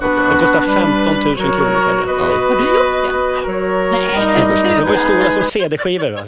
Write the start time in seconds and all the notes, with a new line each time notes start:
0.00 B3 D4 F#4 B4
0.66 G3 B4
1.35 F#3 F#4 A#4 C#5
2.05 B3 B4 D#5
3.42 F#3 A#4 C#5
4.12 G3 D#4 D#5
4.83 G#3 G#4 B4